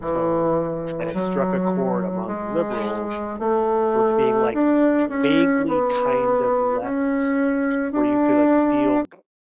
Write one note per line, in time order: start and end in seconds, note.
0.01 1.13 E3
1.13 2.26 F#3
2.26 3.39 G#3
3.39 4.52 A3
4.52 5.09 D4
5.09 5.66 C#4
5.68 6.81 B3
6.81 7.92 C#4
7.92 9.05 D4